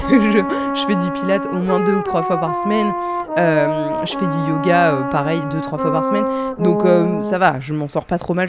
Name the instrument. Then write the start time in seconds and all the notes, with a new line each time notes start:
trombone
0.00 C#4
1.67 G#4
2.05 F#4
2.45 F4
3.27 D#4
4.11 C#4
5.74 C4
6.56 G#3